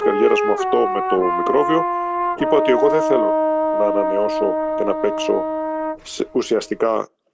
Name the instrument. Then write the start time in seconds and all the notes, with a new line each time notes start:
trombone
0.00 G#4
0.58 F#4
1.19 F4
2.38 D#4